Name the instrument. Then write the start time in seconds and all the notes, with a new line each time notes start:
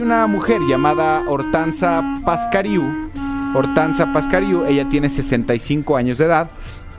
clarinet
0.00 D#4
0.44 F4
1.34 D#4
1.76 C#4
2.20 A#3
2.62 D#4
3.13 C#4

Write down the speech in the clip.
una mujer llamada Hortanza Pascariu. Hortanza Pascariu, ella tiene 65 años de edad.